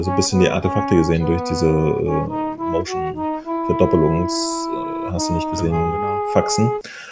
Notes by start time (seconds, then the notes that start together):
0.00 C#4
0.29 B3
0.58 C#4
1.17 B3
2.03 C#4
2.27 D#4
2.55 E4
2.84 F#4
3.13 D#4
3.42 E4
5.12 D#4
5.68 G#4